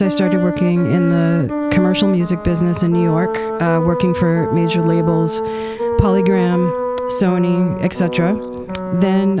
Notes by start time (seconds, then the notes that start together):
0.01 D4
0.74 C#4
1.47 D4
2.18 G#3
2.90 A3
3.62 B3
4.34 A3
5.77 A#3
6.49 B3
7.25 F#3
7.92 B2
8.67 F#3